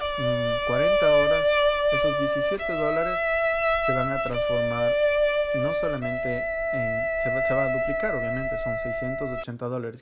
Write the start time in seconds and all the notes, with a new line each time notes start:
0.00 D5
2.59 E5
4.33 D5
6.01 E5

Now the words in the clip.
40 mm, horas, esos 17 dólares se van a transformar no solamente en... Se va, se va, a duplicar, obviamente, son 680 dólares.